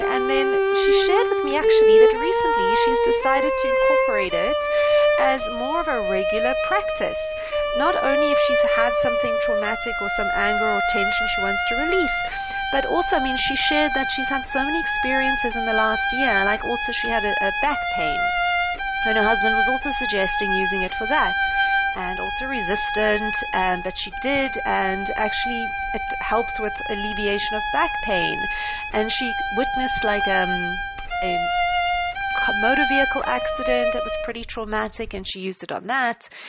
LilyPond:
\new Staff \with { instrumentName = "violin" } { \time 4/4 \tempo 4 = 56 g'4. a'8 ais'4 c''4 | d''4 dis''2 d''4~ | d''4 f''2~ f''8 g''8~ | g''4. gis''4 g''4 gis''8~ |
gis''8 f''4 g''4 gis''4 g''8~ | g''8 gis''2 g''4.~ | g''4 gis''2 g''4~ | g''4 f''4 g''4 dis''4 | }